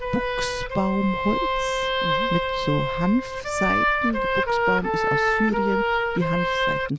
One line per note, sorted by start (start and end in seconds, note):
0.00 0.69 B4
0.69 3.44 C5
3.44 4.13 D5
4.13 4.46 C5
4.46 4.80 A#4
4.83 5.52 A4
5.52 6.20 A#4
6.20 6.89 C5